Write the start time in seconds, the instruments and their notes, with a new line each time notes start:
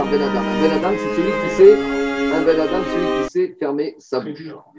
0.00 cello G3, viola D#4, violin A#4 D#5
0.80 cello G#3, violin G#4 C5
1.64 cello C#4, viola C#4, violin F5
2.47 cello C4, viola D#4, violin D#5
2.89 violin G4